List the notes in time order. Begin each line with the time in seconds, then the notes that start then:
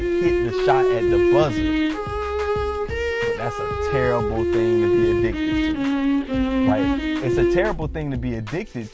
0.00 F4
0.49 F#4
0.97 F4
1.49 D#4
1.93 G#4
2.90 A#4
3.38 G#4
4.35 F4
5.33 D#4
5.74 C#4
6.28 C4
6.75 C#4
6.98 D#4
7.24 F4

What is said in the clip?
hit the shot at the buzzer. But that's a terrible thing to be addicted to. Right? It's a terrible thing to be addicted